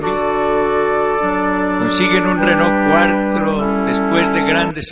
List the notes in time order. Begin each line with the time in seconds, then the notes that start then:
0.00 D3 F#4 A4 D5
1.19 F#3 D4
2.35 G3 G4 B4
3.57 C#4 E4 A4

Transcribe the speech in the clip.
mismo. Consiguen un Renault 4 después de grandes